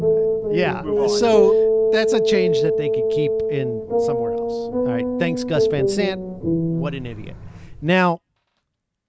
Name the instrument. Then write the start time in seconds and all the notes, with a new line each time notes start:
tuba
0.00 A3
0.43 G#3
0.64 F#3
0.85 G#3
1.31 A3
3.90 A#3
4.72 B3
5.53 A3
5.77 G3
5.98 F#3
6.43 E3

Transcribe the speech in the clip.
Yeah. Move on. So that's a change that they could keep in somewhere else. All right. Thanks, Gus Van Sant. What an idiot. Now,